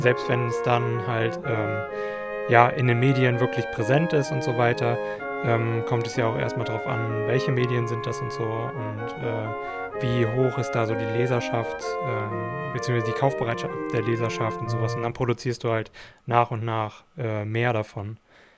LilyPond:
<<
  \new Staff \with { instrumentName = "trumpet" } { \time 4/4 \tempo 4 = 127 cis''2. f''4 | dis''2 f''4 g''4 | gis''4 g''4 gis''4 f''4 | fis''2 f''4 dis''4 |
cis''2. fis''4 | f''4 dis''4 f''4 g''4~ | g''4 f''4 dis''4 d''4 | dis''8 d''8 c''2 d''4 | }
  \new Staff \with { instrumentName = "horn" } { \time 4/4 gis'4 ais'4. c''8 cis''4 | c''2 cis''2 | c''4 ais'4 c''4 gis'4 | ais'4 gis'2.~ |
gis'2. ais'4 | gis'8 ais'8 c''4 cis''2 | dis''8 cis''8 c''4 ais'8 a'8 ais'4~ | ais'2 a'4 ais'4 | }
  \new Staff \with { instrumentName = "trombone" } { \time 4/4 f'2 fis'4 gis'4~ | gis'2. ais'4 | dis'2. cis'4~ | cis'4 dis'4. cis'4 c'8 |
f'2~ f'8 dis'8 cis'8 dis'8 | f'8 fis'8 gis'2 ais'4 | dis'4 f'2. | dis'8 f'8 g'4 f'2 | }
  \new Staff \with { instrumentName = "tuba" } { \time 4/4 cis'8 b8 ais8 gis8 fis8 f8 dis8 fis8 | gis2 cis'4 c'8 ais8 | dis'4 dis4 gis4 cis'8 b8 | ais4 c'4 cis'4 gis4 |
cis2 cis'8 c'8 ais8 c'8 | cis'4 gis4 cis'4 c'8 ais8 | c'8 ais8 a8 g8 f4 ais8 a8 | g8 f8 dis4 f4 ais,4 | }
>>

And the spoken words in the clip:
Selbst wenn es dann halt ähm, ja in den Medien wirklich präsent ist und so weiter, ähm, kommt es ja auch erstmal drauf an, welche Medien sind das und so und äh, wie hoch ist da so die Leserschaft, ähm, beziehungsweise die Kaufbereitschaft der Leserschaft und sowas. Und dann produzierst du halt nach und nach äh, mehr davon.